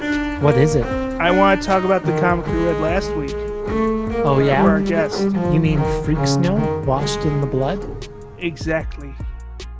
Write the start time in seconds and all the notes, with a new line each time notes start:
0.00 D4
0.41 A#3
0.83 C4
1.25 D4
1.64 D#4
2.04 D#3
2.46 G#3
3.70 A3
4.10 A#3
4.30 G#3
4.53 G3
4.92 G#3
5.15 G3
5.35 F3
5.76 D#3
6.16 C#3
6.57 D#3
7.00 G#3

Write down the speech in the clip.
What is it? I want to talk about the comic we read last week. Oh, uh, yeah? For our guest. You mean Freak Snow washed in the blood? Exactly.